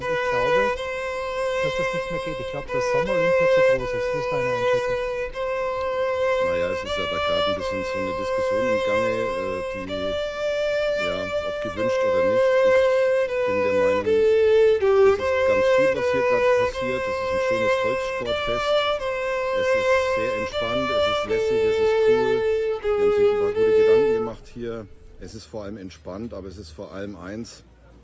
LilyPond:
\new Staff \with { instrumentName = "violin" } { \time 4/4 \tempo 4 = 79 b'4 c''2~ c''8 b'8 | c''4 b'2 c''4~ | c''4 d''4 c''2~ | c''4 d''2~ d''8 c''8~ |
c''4. b'4 a'4 g'8 | c''4 b'4 c''2 | d''4 c''2 d''4 | a'2 gis'4 a'4 | }